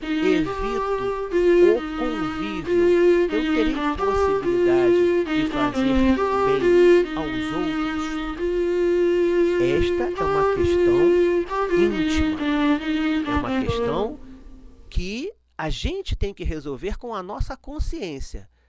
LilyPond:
\new Staff \with { instrumentName = "viola" } { \time 4/4 \tempo 4 = 136 dis'4 g'2 f'4 | dis'2 f'4. dis'8~ | dis'8 d'8 g'4 f'2 | dis'8 d'8 c'4 g'4 f'4 |
dis'2. f'4~ | f'2. g'4 | f'2 g'8 f'8 dis'4 | d'4 dis'4 d'8 c'8 ais4 | }